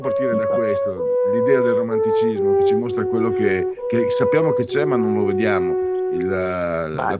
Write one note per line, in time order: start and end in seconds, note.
0.00 0.94 C#5
0.95 1.88 B4
1.88 2.34 A4
2.34 2.81 G4
2.81 3.75 F#4
3.77 4.68 B4
4.68 6.55 F#4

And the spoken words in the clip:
partire da questo, l'idea del romanticismo che ci mostra quello che, che sappiamo che c'è ma non lo vediamo. Il, la